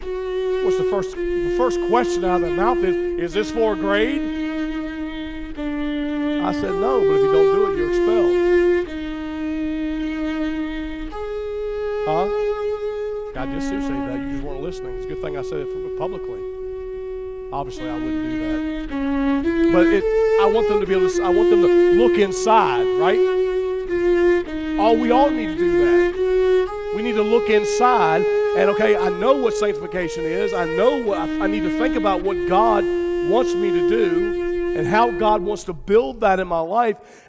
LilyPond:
\new Staff \with { instrumentName = "viola" } { \time 4/4 \tempo 4 = 54 fis'4 f'2 dis'4~ | dis'4 d'4 g'4 f'4 | dis'2 gis'2 | cis'4 fis'2. |
dis'4 cis'8 e'8 a'8 gis'16 fis'16 f'4 | fis'4. f'8 dis'4 f'8 fis'8 | gis'2. ais'4 | dis'4 f'2. | }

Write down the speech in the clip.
Of course, the first, the first question out of that mouth is Is this for a grade? I said, No, but if you don't do it, you're expelled. Huh? I did say that. You just weren't listening. It's a good thing I said it publicly. Obviously, I wouldn't do that. But it, I want them to be able to, I want them to look inside, right? All we all need to do that. We need to look inside and, okay, I know what sanctification is. I know what, I need to think about what God wants me to do and how God wants to build that in my life.